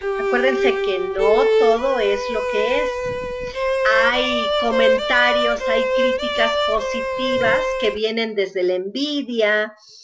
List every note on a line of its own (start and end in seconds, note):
0.01 1.18 G4
1.18 1.76 A4
1.76 3.53 B4
3.53 4.12 C5
4.12 4.70 D5
4.70 4.97 C5
4.97 5.56 D5
5.59 6.18 C5
6.18 6.77 D5
6.78 7.96 C5